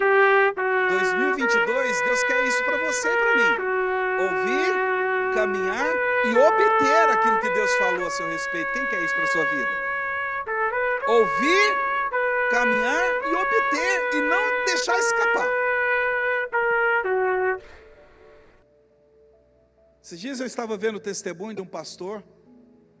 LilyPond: \new Staff \with { instrumentName = "trumpet" } { \time 4/4 \tempo 4 = 109 g'4 fis'4. ais'8 b'4~ | b'4. ais'4 fis'4.~ | fis'2~ fis'8 b'4 a'8~ | a'4. b'4 cis''4.~ |
cis''2. a'8 b'8 | cis''2 b'2 | cis''4 b'2 ais'4 | b'2 ais'4 fis'4 | }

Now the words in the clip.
2022, Deus quer isso para você e para mim. Ouvir, caminhar e obter aquilo que Deus falou a seu respeito. Quem quer isso para a sua vida? Ouvir, caminhar e obter e não deixar escapar. Esses dias eu estava vendo o testemunho de um pastor,